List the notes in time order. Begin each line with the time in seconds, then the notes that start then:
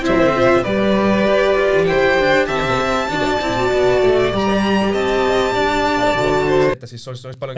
0.00 C4 E4 C5 E5
0.34 F4
0.62 G3 G4 B4 D5
1.27 G4
1.55 F4
1.87 E4 C5 G5
2.19 D4
2.45 C4 E5 A5
3.07 D4 F#4 D5
3.40 C4 E4
3.56 F#4
3.72 B3
4.01 A3
4.31 G3 G4 A#5
4.92 C4 D#5 A5
5.53 D4 D5
6.14 D3 F#4
6.47 C5